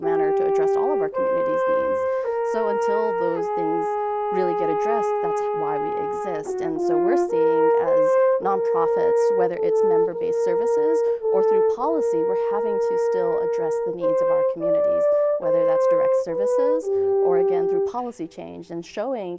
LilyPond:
\new Staff \with { instrumentName = "horn" } { \time 4/4 \tempo 4 = 107 g'2 c''2 | ais'2 gis'2~ | gis'2.~ gis'8 fis'8 | f'4 ais'4 c''4 ais'4~ |
ais'4 a'4 ais'2 | a'4 ais'2.~ | ais'4 c''4 d''4. c''8~ | c''4 b'4 g'2 | }